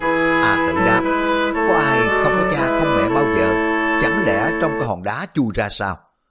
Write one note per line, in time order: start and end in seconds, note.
0.00 0.75 E3
0.00 2.07 E4
0.00 0.74 G#4
0.00 1.53 B4
0.74 1.02 F#3
0.74 1.00 A4
1.02 1.54 G#3
1.02 1.53 B4
1.53 2.05 A3
1.53 2.56 A4
1.53 2.04 C#5
2.04 2.31 G#3
2.04 2.52 F#4
2.04 2.55 D5
2.31 2.56 F#3
2.52 3.07 G#3
2.52 4.83 E4
2.52 3.08 B4
2.52 2.82 E5
2.82 3.08 D5
3.08 4.87 A3
3.08 4.87 A4
3.08 4.87 C#5